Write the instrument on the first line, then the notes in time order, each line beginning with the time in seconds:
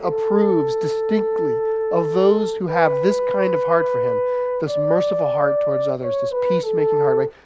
horn
0.00 A4
2.65 B4
4.66 D5
6.01 C#5
6.31 B4
6.63 A4